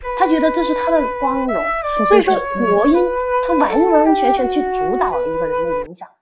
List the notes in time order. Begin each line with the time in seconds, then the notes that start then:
0.02 B4
1.47 E5
1.82 D5
2.24 C#5
2.93 B4
3.69 A4
4.05 G4
4.36 F#4
5.11 B4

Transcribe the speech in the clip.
他觉得这是他的光荣，所以说魔音他完完全全去主导了一个人的影响。